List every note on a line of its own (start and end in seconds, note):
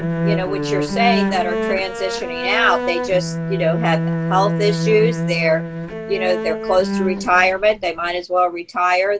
0.00 0.44 E3
0.44 0.89 D3
0.89 1.32 G3
1.32 1.77 A3
1.79 2.21 A#3
2.21 3.10 B3
3.11 5.88 E3
5.89 6.78 A3
6.79 7.23 G3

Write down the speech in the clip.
you know, what you're saying that are transitioning out, they just, you know, have health issues. They're, you know, they're close to retirement. They might as well retire.